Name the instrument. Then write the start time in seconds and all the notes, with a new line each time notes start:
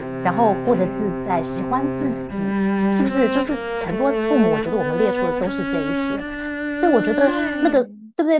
cello
0.00 C3
2.30 G3
3.08 C4
3.48 A#3
3.90 A3
4.65 B3
5.45 C#4
6.19 D4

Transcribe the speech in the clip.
然后过得自在，喜欢自己，是不是？就是很多父母，我觉得我们列出的都是这一些，所以我觉得那个对，对不对？